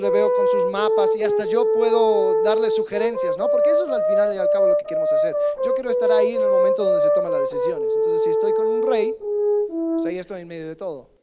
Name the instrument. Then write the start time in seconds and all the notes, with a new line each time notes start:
horn
0.00 B4
0.74 A4
1.19 G#4
1.43 A4
2.91 A#4
3.13 C5
3.39 D5
3.86 D#5
4.36 D5
4.84 D#5
5.32 D5
5.57 C5
5.83 B4
6.32 C5
6.78 D5
7.26 C5
7.51 B4
7.73 A4
9.20 G#4
9.68 E4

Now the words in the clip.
le veo con sus mapas y hasta yo puedo darle sugerencias, ¿no? Porque eso es al final y al cabo lo que queremos hacer. Yo quiero estar ahí en el momento donde se toman las decisiones. Entonces, si estoy con un rey, pues ahí estoy en medio de todo,